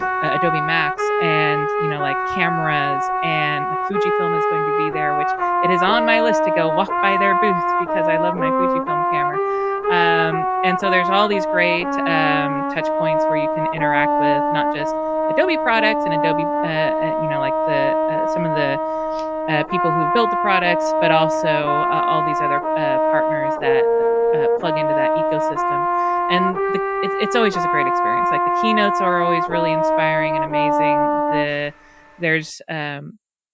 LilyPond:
\new Staff \with { instrumentName = "trombone" } { \time 4/4 \tempo 4 = 61 fis'4 gis'4 fis'2 | gis'4 fis'8 f'8 dis'4 f'4 | dis'8 c'8 f'8 g'8 gis'8 fis'8 f'8 dis'8 | cis'4 dis'4 d'4 dis'4 |
d'4 dis'2. | f'4 dis'4 f'4 dis'4 | ais4 dis'4 f'4 g'4 | f'2 dis'4 d'4 | }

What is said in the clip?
uh, Adobe Max, and you know, like cameras and like Fujifilm is going to be there, which it is on my list to go walk by their booth because I love my Fujifilm camera. Um, and so there's all these great um, touch points where you can interact with not just Adobe products and Adobe, uh, uh, you know, like the some of the uh, people who've built the products, but also uh, all these other uh, partners that plug into that ecosystem. And the, it's it's always just a great experience. Like the keynotes are always really inspiring and amazing. The there's um,